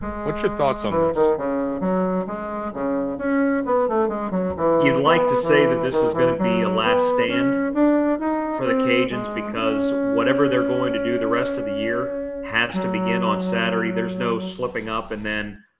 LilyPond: \new Staff \with { instrumentName = "bassoon" } { \time 4/4 \tempo 4 = 132 gis2 e8 dis8 cis4 | fis4 gis4 cis4 cis'4 | b8 a8 gis8 fis8 e4 b4 | e4 dis8 e8 fis4 b4 |
cis'4 d'4 dis'4 c'4 | gis4 cis'2.~ | cis'1 | fis1 | }